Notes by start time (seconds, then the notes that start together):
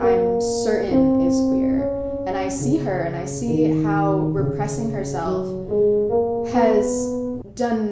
0.00 A#3
0.91 C4
1.75 C#4
2.59 C#3
3.49 D#3
4.38 C#3
5.24 F#3
5.69 G#3
6.09 A#3
6.53 B3